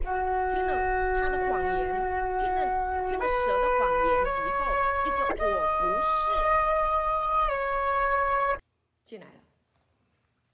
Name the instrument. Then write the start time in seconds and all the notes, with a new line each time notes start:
flute
0.04 F#4
3.19 B4
4.25 C#5
5.38 D#5
7.49 C#5